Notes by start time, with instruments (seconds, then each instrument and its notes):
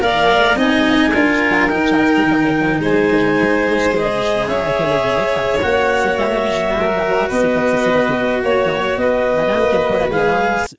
0.00 tuba A#3, cello A#4, violin D5, clarinet F5
0.55 tuba C4, cello D#4, violin D#5, clarinet G#5
1.10 tuba D4, cello F4, violin A#4
1.68 tuba D#4, cello D#4, clarinet G5
2.23 tuba D#3
2.79 tuba G#3, violin C5, clarinet G#5
3.90 cello G#4
3.96 clarinet D#5
4.47 tuba C#4, violin C#5, clarinet E5
5.61 tuba A#3, cello F#4, clarinet F#5
6.17 clarinet E5
6.77 tuba F#3, violin A#4
7.28 tuba B3, violin B4, clarinet D#5
8.43 tuba A#3, violin C#5, clarinet C#5
8.96 tuba B3, violin B4, clarinet D#5
9.56 tuba A#3
10.08 tuba G#3, cello G#4, clarinet F5